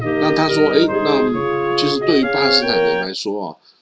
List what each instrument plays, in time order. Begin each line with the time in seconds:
0.00 tuba D#3, horn A#3, clarinet G4, trumpet D#5
0.45 tuba G3, horn D#4, clarinet A#4
0.87 tuba G#3, clarinet G#4, trumpet C5
1.32 tuba C#3, horn F4, trumpet C#5
2.00 horn F#4, trumpet D#5
2.20 tuba C#4, horn G#4, clarinet C#5, trumpet F5
2.42 tuba C4
2.61 tuba A#3, horn A#4, trumpet G5